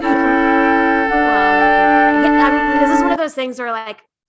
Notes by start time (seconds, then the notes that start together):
0.00 C#4 E4 A4 G5
1.07 D4 F#5
1.59 G5
2.13 A5
2.65 C#4